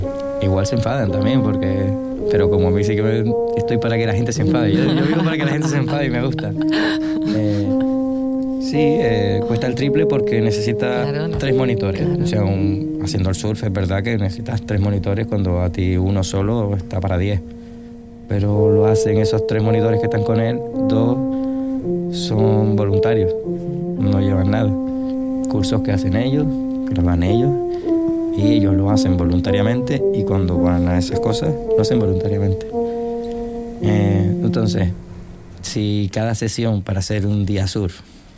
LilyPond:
\new Staff \with { instrumentName = "tuba" } { \time 4/4 \tempo 4 = 55 cis'4 c'4 gis4 ais4 | dis2 dis'4 c'4 | ais4 gis4. g8 f8 dis8 | ais1~ |
ais4 a4 ais4 c'4 | f8 g8 a8 f8 c'2~ | c'4 f'8 e'8 d'8 c'8 b8 g8 | c'8 ais8 a4 ais4 f4 | }